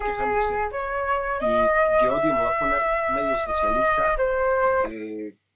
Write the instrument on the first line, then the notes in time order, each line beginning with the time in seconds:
flute
0.00 G#4
0.71 C#5
1.40 D#5
2.09 E5
3.47 D#5
4.17 C5